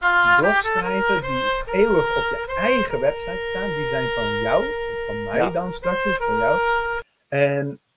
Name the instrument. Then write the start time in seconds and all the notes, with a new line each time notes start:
oboe
0.01 F4
0.42 G4
0.63 A4
0.83 A#4
1.22 C5
1.67 A#4
2.48 C5
2.89 A#4
5.82 C5
6.20 A#4